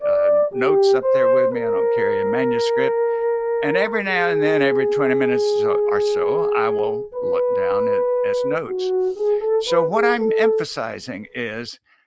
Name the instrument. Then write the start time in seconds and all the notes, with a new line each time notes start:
horn
0.00 D5
0.51 G4
1.01 C5
1.51 A#4
4.06 G#4
7.12 B4
8.66 F#4
9.15 G#4
9.40 A4
9.66 B4
9.91 G#4
10.17 A4